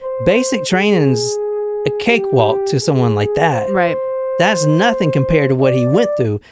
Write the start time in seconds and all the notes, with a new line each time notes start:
0.00 C5
0.69 G#4
2.06 G4
2.79 G#4
3.49 C5
5.59 D5